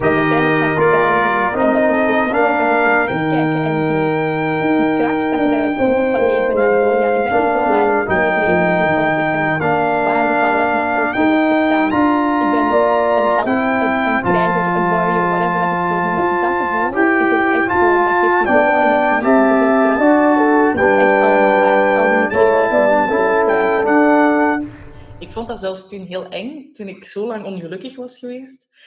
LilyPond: <<
  \new Staff \with { instrumentName = "trumpet" } { \time 4/4 \tempo 4 = 78 dis''4 d''4 dis''4 f''4 | g''1~ | g''8 f''2 g''4.~ | g''8 f''2 g''4 ais''8~ |
ais''4. g''4 a''4.~ | a''2 g''4 a''4 | g''4 a''2 g''4~ | g''4 a''4. g''8 fis''4 | }
  \new Staff \with { instrumentName = "horn" } { \time 4/4 ais'2~ ais'8 a'8 ais'4~ | ais'2.~ ais'8 c''8~ | c''4. ais'2~ ais'8~ | ais'1~ |
ais'8 d''4 c''2~ c''8~ | c''1 | d''4 e''4 d''8 a'8 b'4~ | b'4 cis''8 d''8 a'2 | }
  \new Staff \with { instrumentName = "trombone" } { \time 4/4 g'4 f'4 dis'4 d'4 | dis'1~ | dis'4. d'4 dis'4.~ | dis'8 d'2 dis'4 f'8~ |
f'4. e'4 f'4.~ | f'2 g'4 f'4 | d'4 g'4 fis'4 d'4~ | d'4 e'8. d'16 e'4 d'4 | }
  \new Staff \with { instrumentName = "tuba" } { \time 4/4 dis4 ais4 c'4 ais4 | dis2 dis'4 d'8 c'8 | ais8 gis4 ais8 gis8 fis8 f8 dis8~ | dis8 ais2 dis'4 d'8~ |
d'8 ais4 c'4 f4.~ | f4 f'4 e'4 f'4 | b4 c'4 d'4 g4~ | g4 a8 b8 cis'4 d'4 | }
>>